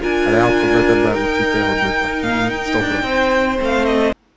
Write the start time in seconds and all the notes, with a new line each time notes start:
0.00 D4 F4 A#4 G#5
1.12 D#4 G5
2.22 F5
2.50 G5
2.79 D4
3.03 C4 C5
3.58 A3 C4
3.64 F5
3.85 D#5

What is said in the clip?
Real podle tebe je určitě hodnota. Hmm, 100 pro.